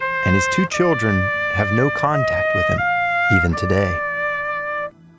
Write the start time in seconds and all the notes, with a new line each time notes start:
0.00 C5
0.71 D5
2.11 D#5
2.77 F5
3.52 D5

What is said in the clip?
and his two children have no contact with him, even today.